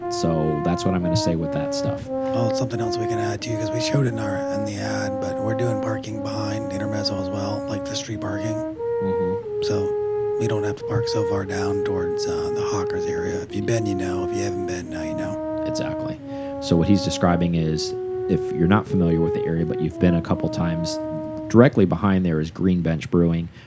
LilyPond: \new Staff \with { instrumentName = "horn" } { \time 4/4 \tempo 4 = 89 f'4. dis'8 cis'4 c'4 | f'4 dis'4 cis'4 c'4~ | c'4 cis'2. | dis'4 ais'4 gis'2 |
ais'4 gis'2. | f'2 dis'2 | cis'2 fis'2 | gis'4 fis'8 e'8 dis'2 | }